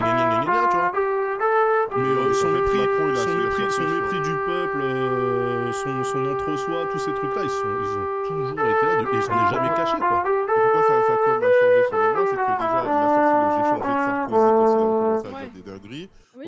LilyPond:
\new Staff \with { instrumentName = "trombone" } { \time 4/4 \tempo 4 = 126 e'4 f'4 g'4 a'4 | g'1~ | g'1~ | g'1~ |
g'2 a'4 g'8 f'8 | e'4 f'8 g'8 a'2 | b'4 a'8 g'8 fis'8 e'8 d'4~ | d'4 cis'4 a2 | }